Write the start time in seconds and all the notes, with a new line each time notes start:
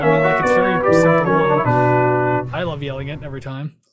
0.00 A#3 C#4 C#5 E5
0.23 F#4
0.42 B3 B4 D5
0.62 C#5
0.82 E3 G4 D5
1.05 E4
1.24 F#3 C#4 A#4 C#5
1.49 D4
1.56 E4
1.64 B2 D4 F#4 B4